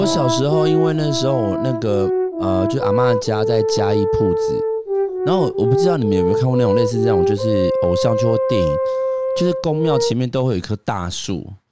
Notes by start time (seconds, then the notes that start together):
0.00 E4
0.47 F#4
0.93 E4
1.86 F#4
2.31 E4
2.77 B4
3.24 A4
4.86 G4
5.08 F#4
5.52 G4
6.00 A4
6.48 B4
6.91 G4
7.37 C5
9.68 A#4